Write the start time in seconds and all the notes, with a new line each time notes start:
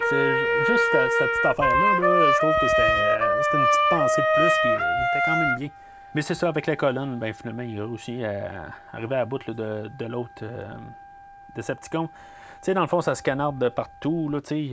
0.00 A#4
1.60 C5
2.01 D5
2.39 D#5
3.19 D5
3.97 D#5
4.78 F5
5.58 G5